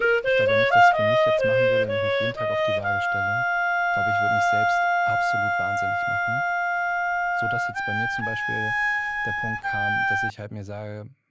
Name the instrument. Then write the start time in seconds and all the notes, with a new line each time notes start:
clarinet
0.00 A#4
0.24 C5
0.47 C#5
0.70 F5
0.92 D#5
1.39 C5
1.87 C#5
2.35 D#5
2.82 F5
7.74 G5
8.20 G#5
9.62 G5